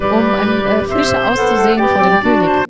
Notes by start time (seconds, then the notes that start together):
0.00 G3 G4 B4 D5
0.87 C4 C5 E5
1.34 B3 A4 F#5
1.57 A3
1.76 B3 G4 D5 G5
1.99 C4
2.09 G3
2.21 D4 F#4 A5
2.45 C5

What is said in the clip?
um ähm, äh, frischer auszusehen vor dem König.